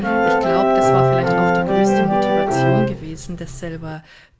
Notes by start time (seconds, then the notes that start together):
0.00 A3 C4 A4 F5
0.22 B3
0.41 C4 G4 E5
0.83 C3
1.23 F3 A4 F5
1.66 G3 G4 D5
1.86 B3 C5
1.94 A3
2.07 B3 D5
2.47 C3 E4 C5